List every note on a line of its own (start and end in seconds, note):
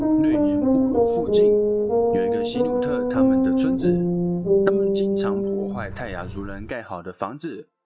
0.00 0.32 D#4
0.32 0.61 D4
0.61 0.93 C4
0.93 1.25 A#3
1.26 1.89 G#3
1.89 2.53 A#3
2.54 3.14 B3
3.14 3.78 C4
3.82 4.44 F3
4.44 5.72 G3